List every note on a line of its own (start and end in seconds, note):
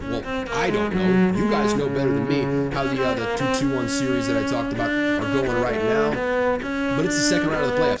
0.00 0.23 C#4
0.24 0.46 C4
0.46 0.68 A#3
0.68 0.90 G#3
0.93 1.34 F#3
1.34 1.80 G#3
1.80 2.71 C#3
2.74 2.96 C#4
2.96 3.17 C4
3.17 3.39 A#3
3.39 3.61 C4
3.61 4.75 C#4
4.77 5.22 D4
5.22 5.45 C#4
5.46 5.67 B3
5.67 6.12 A3
6.14 6.60 B3
6.62 7.04 C#4
7.04 7.49 D4
7.54 7.96 B3